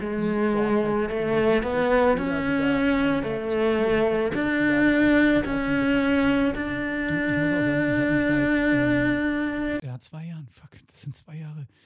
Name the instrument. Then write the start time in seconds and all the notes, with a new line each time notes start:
cello
0.00 G#3
1.09 A3
1.63 B3
2.17 C#4
3.22 A3
4.34 D4
5.44 C#4
6.55 D4